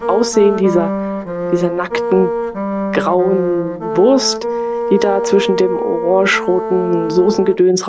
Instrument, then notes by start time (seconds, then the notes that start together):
bassoon
0.00 A#3
0.32 A3
0.61 G3
1.24 F3
1.89 A#3
2.53 G3
3.16 F3
3.79 A3
4.40 A#3
6.30 A3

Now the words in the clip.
Aussehen dieser, dieser nackten grauen Wurst, die da zwischen dem orange-roten Soßengedöns